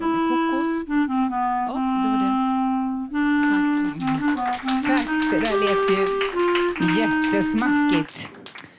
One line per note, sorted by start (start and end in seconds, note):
0.00 0.85 E4
0.86 1.07 D4
1.07 1.29 C4
1.29 1.71 B3
1.71 3.10 C4
3.10 3.96 D4
3.98 4.18 C4
4.18 4.35 D4
4.35 4.57 B3
4.62 4.82 C4
4.82 5.03 D4
5.04 5.46 D#4
5.48 6.32 G4
6.32 6.75 F4
6.75 7.60 D#4
7.60 8.03 D4